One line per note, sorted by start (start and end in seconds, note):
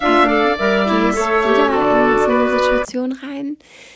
0.00 0.57 D4
0.00 0.27 F4
0.00 0.27 E5
0.00 0.57 F5
0.27 0.56 A4
0.27 1.13 D5
0.57 1.16 G3
0.57 0.85 A#4
0.57 1.71 E5
0.85 1.13 E4
1.13 1.73 A3
1.13 1.41 A4
1.13 1.71 C#5
1.44 1.67 G4
1.67 2.82 F#4
1.67 2.28 A4
1.73 2.27 D3
1.73 2.85 D5
2.27 2.84 B3
2.27 2.85 B4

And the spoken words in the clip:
Also gehe ich wieder in so eine Situation rein,